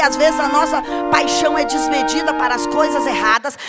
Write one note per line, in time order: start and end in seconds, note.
0.00 0.83 C4
0.00 0.85 D#4
0.00 0.83 C5
0.00 0.85 A5
0.83 1.68 D4
0.83 1.68 F4
0.83 3.33 A#4
0.83 1.68 F5
1.68 2.51 D#4
1.68 2.53 D#4
1.68 2.10 G5
2.11 2.52 G#5
2.51 3.34 D4
2.51 3.34 F4
2.51 3.34 A#5